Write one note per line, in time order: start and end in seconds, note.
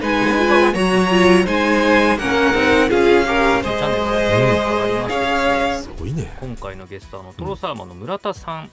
0.00 0.74 G#3
0.00 0.36 D#4
0.00 0.73 B4
0.00 0.74 G#5
0.38 0.74 F4
0.73 1.46 F#3
0.73 1.10 F#4
0.73 1.45 C#5
0.73 1.46 A#5
1.10 1.45 F4
1.45 2.17 G#3
1.45 2.17 D#4
1.45 2.17 C5
1.45 2.18 G#5
2.17 2.54 A#3
2.17 2.54 C#4
2.17 2.89 A#4
2.17 2.90 F#5
2.54 2.90 C4
2.54 2.88 D#4
2.88 3.63 C#4
2.88 3.24 F4
2.88 3.25 G#4
2.88 3.63 F5
3.25 3.62 G4
3.25 3.61 A#4
3.61 5.08 G#3
3.61 5.81 G#4
3.61 5.06 C5
3.61 5.08 D#5
5.08 5.82 C#4
5.08 5.81 C#5
5.08 5.80 F5